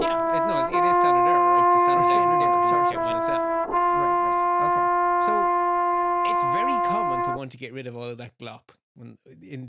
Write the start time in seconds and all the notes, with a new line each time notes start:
0.00 E4
0.72 F4
2.94 E4
3.71 F4